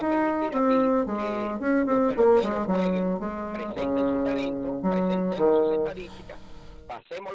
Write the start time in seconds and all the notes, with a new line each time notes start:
0.00 D#4
0.52 C4
1.05 G#3
1.59 C#4
1.86 C4
2.16 A#3
2.42 G#3
2.66 F#3
3.19 G#3
3.75 C#3
4.82 F#3
5.36 D#3